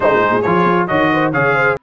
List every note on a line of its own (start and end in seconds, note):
0.00 0.42 G#3
0.00 0.41 D#4
0.00 0.87 G#4
0.00 0.42 C5
0.42 0.89 F3
0.42 0.88 F4
0.42 0.86 C#5
0.87 1.33 D#3
0.87 1.33 F#4
0.87 1.09 C#5
0.87 1.31 D#5
1.12 1.32 C5
1.32 1.77 C#3
1.32 1.77 G#4
1.32 1.54 C#5
1.32 1.77 F5
1.55 1.77 C5